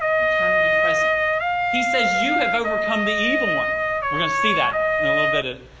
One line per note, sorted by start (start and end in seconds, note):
0.00 1.40 D#5
1.40 2.62 F5
2.64 4.01 D#5
4.01 4.71 C#5
4.72 5.42 D#5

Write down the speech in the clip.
eternity present. He says, You have overcome the evil one. We're going to see that in a little bit of,